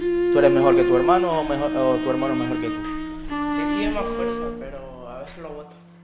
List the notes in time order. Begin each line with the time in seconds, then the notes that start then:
0.00 F4
1.29 D#4
3.29 D4
3.98 A#3